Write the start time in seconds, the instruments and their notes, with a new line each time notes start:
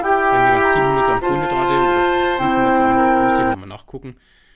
0.00 bassoon E4, clarinet G4, oboe G4, flute G5
0.62 flute A#5
1.21 bassoon F4, clarinet F4, oboe C5, flute A5
2.38 bassoon C4, clarinet E4, flute G5
2.96 oboe A#4